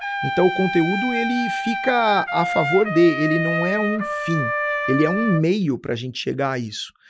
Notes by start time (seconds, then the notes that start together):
0.00 G5
2.27 F5
2.84 D#5
3.99 D5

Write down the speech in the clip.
Então, o conteúdo ele fica a favor de, ele não é um fim ele é um meio para a gente chegar a isso.